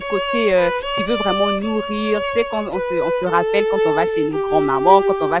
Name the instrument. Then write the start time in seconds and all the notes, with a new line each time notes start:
violin
0.00 C#5
0.56 B4
0.82 C#5
1.07 D5
1.61 C#5
2.72 B4
3.26 A4
4.31 G4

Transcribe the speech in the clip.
côté euh, qui veut vraiment nourrir. Tu sais, quand on se, on se rappelle quand on va chez nos grands-mamans, quand on va